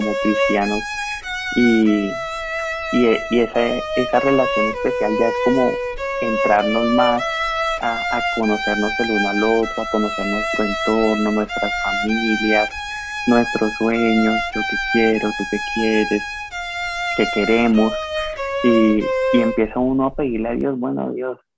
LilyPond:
\new Staff \with { instrumentName = "violin" } { \time 4/4 \tempo 4 = 98 cis''4 gis''4 fis''4 e''4~ | e''4.~ e''16 dis''4 cis''4 b'16~ | b'4.~ b'16 cis''4 d''4 e''16~ | e''8. f''4 g''2 e''16~ |
e''2~ e''8. f''4 g''16~ | g''8. gis''2 f''4 g''16~ | g''8. gis''2~ gis''16 f''4~ | f''4 dis''4 cis''4 c''4 | }